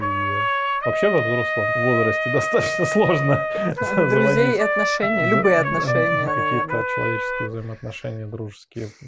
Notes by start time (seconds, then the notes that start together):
0.00 C#5
0.81 D#5
3.76 B4
4.58 D5
5.01 E5
5.43 D5
5.64 C#5
5.86 D5
6.26 C#5
6.69 B4